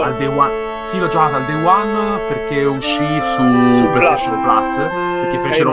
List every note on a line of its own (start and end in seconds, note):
0.00 2.80 A3
0.00 3.49 A4
0.00 2.79 C#5
0.00 2.82 E5
2.81 3.16 D4
2.81 4.18 D5
2.81 3.50 F5
3.18 3.51 C4
3.49 4.21 B3
3.49 4.19 G4
3.49 4.88 G5
4.18 4.90 C4
4.18 4.90 E4
4.18 5.57 C5
4.88 5.57 F3
4.88 5.57 F4
4.88 5.57 A5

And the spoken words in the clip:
al day one. Sì, l'ho giocato al day one perché uscì su Sul PlayStation Plus, perché Eh, fecero